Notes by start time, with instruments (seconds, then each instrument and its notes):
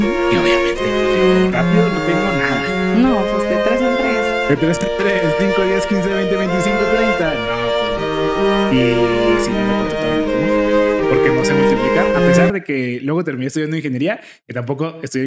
0.00 cello A#3, viola F4, violin A#4 C#5
0.74 cello G#3, viola F#4, violin C5 D#5
1.14 cello F#3
1.52 cello F3, viola G#4, violin C#5 F5
1.89 cello D#3
2.28 cello C#3
2.66 cello F#3
3.04 cello G#3, violin C5 D#5
3.79 cello A3, viola F4, violin F5
4.55 cello A#3, violin A#4 D5
6.09 violin D#5
6.45 cello A3, violin C5 F5
7.19 cello A#3, violin A#4 D5
7.96 cello D#3, viola G4, violin D#5
8.37 cello G3
8.73 cello A#3, viola F4, violin D5
9.12 cello G#3
9.47 cello G3, viola D#4, violin D#5
9.87 cello D#3
10.23 cello G#3, violin C5
10.65 violin G#4
10.97 cello D#3, violin G4 A#4
11.40 cello G3, violin A#4
11.75 cello G#3, violin C5
12.13 cello F3, viola F4, violin G#4
12.33 viola D#4, violin G4